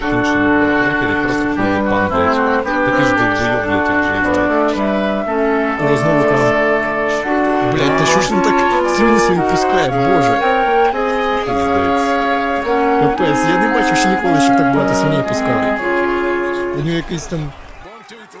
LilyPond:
<<
  \new Staff \with { instrumentName = "flute" } { \time 4/4 \tempo 4 = 114 a'2. b'4 | c''4 b'4 a'2 | d''4 e''2 d''4~ | d''4.~ d''16 fis''4 gis''4 a''16~ |
a''8. gis''4 fis''4 f''4 g''16~ | g''8. gis''4 f''2~ f''16 | fis''4 gis''4 fis''4 f''4 | dis''2 cis''2 | }
  \new Staff \with { instrumentName = "oboe" } { \time 4/4 fis'2. g'8 fis'8 | e'8 fis'8 g'2 fis'4~ | fis'4 b'4 a'2~ | a'2~ a'8. d''4 cis''16~ |
cis''8. d''4 ais'8 c''8 cis''4~ cis''16~ | cis''8. dis''4 cis''2~ cis''16~ | cis''4 gis'2. | ais'4 gis'2. | }
  \new Staff \with { instrumentName = "clarinet" } { \time 4/4 d'1 | c'4 d'2.~ | d'2 cis'4 a4~ | a4.~ a16 fis'2 f'16~ |
f'4.~ f'16 fis'4 gis'4 ais'16~ | ais'8. gis'2.~ gis'16 | cis'4 dis'2 cis'4~ | cis'4 c'4 f'2 | }
  \new Staff \with { instrumentName = "bassoon" } { \time 4/4 d2. g4 | a4 b8 c'8 d'2 | b8 a8 g4 a4 d4~ | d4.~ d16 d'4 cis'8 b8 cis'16~ |
cis'8 b8 ais8. dis'4 cis'4 c'16~ | c'16 ais8 c'4 cis'2~ cis'16 | ais4 c'2 cis'4 | fis4 gis4 cis2 | }
>>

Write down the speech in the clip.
кінчені, блять. Рефері просто хуйло пан, блять. Такий ж довбойоб, блять, як Джей Вайт. О, знову кам. Блять, та що ж він так слюні свої пускає, боже. Пиздець. Капець, я не бачив ще ніколи, щоб так багато слюней пускали. У нього якийсь там.